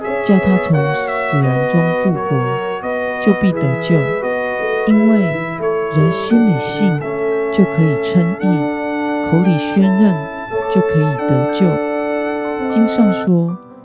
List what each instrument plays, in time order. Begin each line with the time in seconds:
0.00 tuba C#4, trombone G#4, horn C#5, trumpet E5
0.40 tuba B3
0.72 tuba A#3, trombone F#4, trumpet F#5
1.07 trumpet E5
1.42 tuba B3, horn B4, trumpet D#5
2.12 tuba F#3, horn A#4, trumpet C#5
2.82 tuba B3, horn B4, trumpet D#5
3.51 tuba E3, trombone G#4, trumpet E5
3.89 tuba G#3
4.21 tuba B3, trombone F#4, trumpet D#5
4.60 tuba A3
4.89 tuba G#3, trombone E4, trumpet E5
5.30 tuba E3
5.58 tuba A3, horn A4, trumpet C#5
5.97 tuba G3
6.28 tuba F#3, trombone D4, trumpet F#5
6.66 tuba D3
7.00 tuba A3, trombone C#4, trumpet E5
8.39 tuba D4, trombone D4, trumpet F#5
9.44 trumpet G5
9.76 tuba C#4, trombone E4, trumpet A5
10.50 tuba A3, trombone A4, horn C#5
11.18 tuba D4, horn D5, trumpet F#5
12.59 tuba C4, horn D#5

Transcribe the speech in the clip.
叫他从死人中复活，就必得救。因为人心里信，就可以称义；口里宣认，就可以得救。经上说